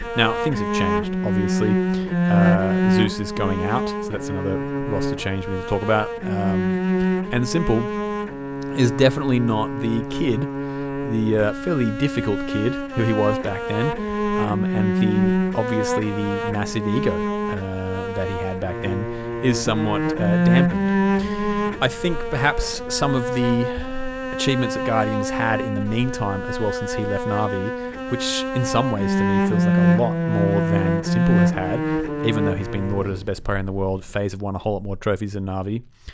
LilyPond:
\new Staff \with { instrumentName = "cello" } { \time 4/4 \tempo 4 = 58 ais8 gis8 fis4 f8 fis8 gis4 | cis4 ais4 fis4 gis4 | cis2. cis'4~ | cis'8 c'8 ais8 gis8 fis4 b8 ais8 |
gis4 ais4 ais,4 dis8 f8 | g8 gis8 ais4 b4 c'4~ | c'4 b2 c'4 | g8 f8 e4 f8 dis8 d8 ais,8 | }